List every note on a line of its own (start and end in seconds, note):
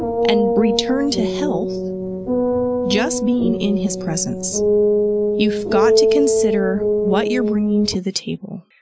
0.00 1.13 A#3
1.13 2.26 F#3
2.26 3.39 B3
3.42 4.52 F#3
4.52 5.65 G#3
5.68 6.75 A3
6.75 7.88 G#3